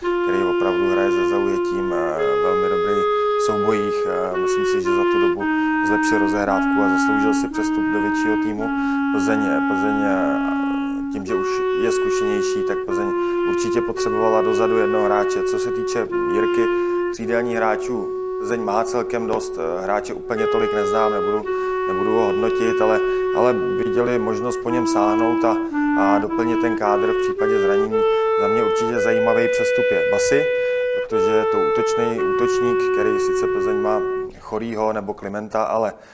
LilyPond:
\new Staff \with { instrumentName = "clarinet" } { \time 4/4 \tempo 4 = 56 f'2 gis'2 | fis'8 f'8 dis'4 cis'4 dis'4 | cis'2~ cis'8 fis'4. | f'4 fis'2 f'4 |
fis'2. gis'4 | fis'2. e'4 | d'8 e'8 fis'8 g'8 a'4 b'4~ | b'4 a'4 fis'2 | }